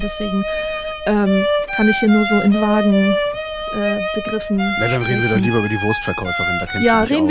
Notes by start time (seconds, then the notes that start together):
0.00 D#5
1.25 D5
1.67 G5
2.07 F5
2.51 D#5
2.92 D5
3.33 D#5
4.57 F5
5.00 G5
5.42 G#5
6.24 F5
6.66 F#5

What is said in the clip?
Deswegen ähm, kann ich hier nur so in vagen äh, Begriffen. Na, dann reden wir doch lieber über die Wurstverkäuferin. Da kennst ja, du dich reden aus.